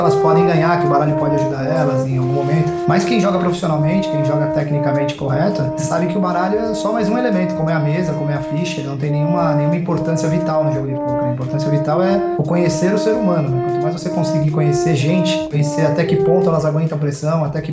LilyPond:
\new Staff \with { instrumentName = "horn" } { \time 4/4 \tempo 4 = 116 g'4 f'4 dis'4 c'4 | f'2. dis'4~ | dis'4 d'4 dis'2~ | dis'1~ |
dis'4. d'4. dis'4~ | dis'4 d'4 dis'4 f'4 | dis'2 f'4 dis'4 | f'4 dis'4 d'4 g'4 | }